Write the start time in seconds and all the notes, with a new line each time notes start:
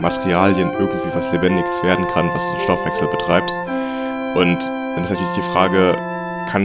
0.00 C4 E4 C5 G5
0.36 D4 F4
0.73 E4 G4
1.11 C4 E4
1.46 F4 A5
2.21 F3
2.57 G3
2.93 A3
3.31 F3
3.65 C4 E4 G5
5.12 F3 F4 A5
5.86 E4